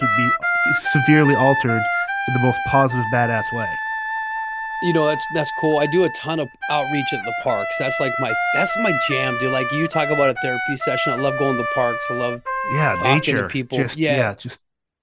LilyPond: \new Staff \with { instrumentName = "trumpet" } { \time 4/4 \tempo 4 = 145 e''4 f''4 g''4 a''4 | f''4 g''2 a''4~ | a''1~ | a''1 |
g''4. f''8 e''2 | f''4 e''4 d''2 | e''4 fis''4 e''4 d''4~ | d''2 c''2 | }